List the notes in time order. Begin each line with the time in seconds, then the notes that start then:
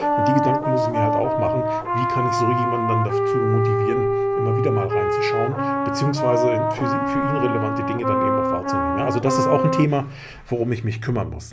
0.00 D4
0.61 D#4
0.92 D4
1.22 D#4
1.84 F4
3.08 G4
4.89 G#4
5.54 C#4
6.15 D#4
6.79 C#4
8.00 C4
8.62 C#4
9.26 C4